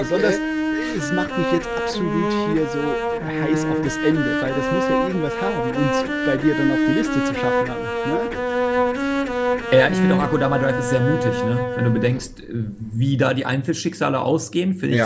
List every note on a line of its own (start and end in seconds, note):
0.00 0.96 D#4
0.97 1.29 D4
1.29 1.61 C4
1.61 1.93 A#3
1.93 2.56 G#3
2.57 3.21 A#3
3.21 3.84 D#3
3.86 4.15 D#4
4.15 4.47 D4
4.48 5.11 C4
5.11 5.74 A#3
5.74 6.06 C4
6.06 6.38 D4
6.41 7.05 D#4
7.05 7.34 C#4
7.34 7.66 B3
7.67 8.31 A#3
8.34 8.95 B3
8.95 9.26 C#4
9.26 9.58 B3
9.59 9.88 A#3
9.88 10.20 F#3
10.23 12.14 B3